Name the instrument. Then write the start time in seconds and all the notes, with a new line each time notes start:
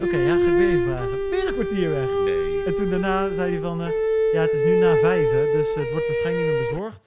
viola
0.00 F4
0.97 G4
3.85 A4
5.79 A#4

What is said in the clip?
Oké, ja, ga ik weer even vragen. Weer een kwartier weg. Nee. En toen daarna zei hij van... eh, ja, het is nu na vijf, hè, dus het wordt waarschijnlijk niet meer bezorgd.